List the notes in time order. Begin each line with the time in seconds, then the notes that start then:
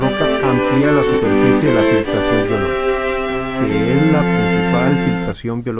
0.00 G3 B3 G4 D5
0.20 A3 C4
0.41 B3 D4 B4
0.62 C4
0.81 D4 F#4 A4
1.02 D3 C4
1.21 G3 B3 D4 G4
1.63 A3 E4 A4 C5
2.04 B3 D4 G4 D5
2.47 C4 E5
3.29 C3
3.67 F3 A4 F5